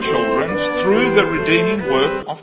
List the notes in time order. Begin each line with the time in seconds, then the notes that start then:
0.00 A3 C4 F#4 C5
0.23 E4
0.45 B3 D4 D5
0.90 E3 G4 C5
1.35 F#3 A3 A4
1.79 G3 B3 G4 B4
2.02 C4